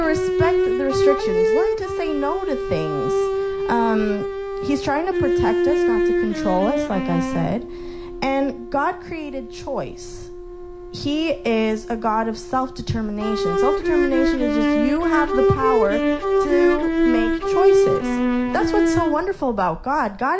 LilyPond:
\new Staff \with { instrumentName = "viola" } { \time 4/4 \tempo 4 = 100 fis'4. g'8 a'4 g'4~ | g'1~ | g'8 f'2 dis'8 d'8 c'8~ | c'8 f'2.~ f'8~ |
f'1~ | f'2 g'4 f'8 e'8 | d'4 e'8 g'8 a'8 d'8 g'8 f'8 | e'4 g'4 b4 e'4 | }